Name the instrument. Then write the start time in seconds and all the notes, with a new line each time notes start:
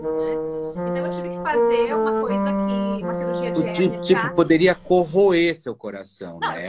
bassoon
0.00 D#3
0.74 F3
1.52 A#3
1.88 A3
2.27 G3
2.99 F3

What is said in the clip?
né? Então eu tive que fazer uma coisa que. uma cirurgia de tipo, tipo poderia corroer seu coração, não, né?